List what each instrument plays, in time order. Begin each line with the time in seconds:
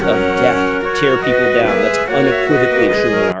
0.00 double bass F#3, cello C#4, clarinet A#4, trumpet F#5
0.81 cello F#4, trumpet C#5
1.21 double bass B3, clarinet B4, trumpet D#5
1.66 double bass A#3, cello G#4, trumpet E5
1.88 double bass G#3
2.06 double bass A#3, cello F#4, clarinet C#5, trumpet F#5
2.30 trumpet E5
2.48 double bass B3, clarinet B4, trumpet D#5
2.70 double bass A#3
2.92 double bass G#3, cello G#4
3.11 double bass F#3, clarinet A#4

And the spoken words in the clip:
of death tear people down. That's unequivocally true in our